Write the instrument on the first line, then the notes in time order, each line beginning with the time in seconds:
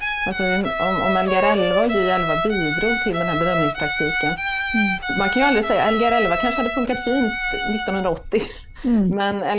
violin
0.00 G#5
0.31 F#5
0.64 E5
1.26 C#5
1.55 D5
1.89 E5
2.49 F#5
3.13 E5
3.74 F#5
4.36 G5
5.02 F#5
5.62 E5
6.88 F#5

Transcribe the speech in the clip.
Alltså om, om Lgr 11 och Gy 11 bidrog till den här bedömningspraktiken. Mm. Man kan ju aldrig säga, Lgr 11 kanske hade funkat fint 1980, mm. men